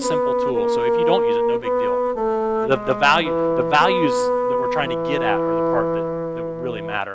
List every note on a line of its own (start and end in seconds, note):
0.00 0.52 B3
0.52 1.59 A#3
1.62 2.14 B3
2.14 2.68 A3
2.68 3.22 G#3
3.22 3.75 E3
3.76 4.82 B3
4.82 6.96 E3